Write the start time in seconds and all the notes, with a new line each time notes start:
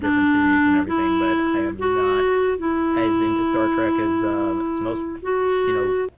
0.01 D4
0.86 E4
1.78 F#4
2.58 E4
5.22 F#4